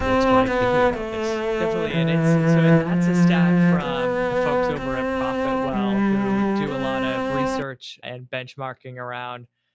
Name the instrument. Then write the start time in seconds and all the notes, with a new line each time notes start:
cello
0.00 C4
0.47 B3
0.94 A3
1.92 E3
2.85 F3
3.81 B3
4.77 C4
5.72 G3
6.67 C4